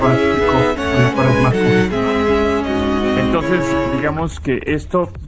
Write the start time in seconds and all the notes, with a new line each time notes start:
0.00 C#4 E4 G#4 E5
0.39 B3 D#4
0.74 A3 C#4 C#5 F#5
1.13 G#3 B4 G#5
1.50 F#3 D#4 A4 F#5
1.89 G#3 C4 G#4 E5
2.27 C#4
2.63 G#2 F#4 D#5
3.01 C4
3.39 C#3 C#4 E4 C#5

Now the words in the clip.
horas pico o en las horas más congestionadas. Entonces, digamos que esto,